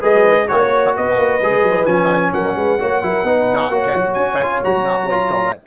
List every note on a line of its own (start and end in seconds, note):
0.00 0.49 G#3
0.00 0.46 G#4
0.00 0.46 B4
0.00 0.47 D#5
0.47 0.97 A#3
0.47 1.40 F#4
0.47 0.93 C#5
0.47 0.95 C#5
0.95 1.16 B3
0.95 2.33 B4
0.95 1.85 D#5
1.16 1.39 A#3
1.42 1.62 G#3
1.42 1.86 G#4
1.62 1.85 F#3
1.85 2.32 F3
1.85 2.78 C#4
1.85 2.32 G#5
2.33 2.55 F#3
2.33 2.56 A#4
2.33 4.13 F#5
2.55 2.78 G#3
2.55 2.79 B4
2.79 3.02 A#3
2.79 3.02 F#4
2.79 3.02 C#5
3.02 3.23 F#3
3.02 3.25 E4
3.02 3.26 A#4
3.23 3.69 B3
3.23 3.70 D#4
3.23 3.72 B4
3.69 3.92 A#3
3.69 4.40 F#4
3.69 5.52 C#5
3.95 4.15 F#3
4.13 4.61 C#4
4.13 4.60 G#5
4.42 4.64 F4
4.64 5.52 F#3
4.64 5.09 F#4
4.64 5.52 A#5
5.09 5.52 F4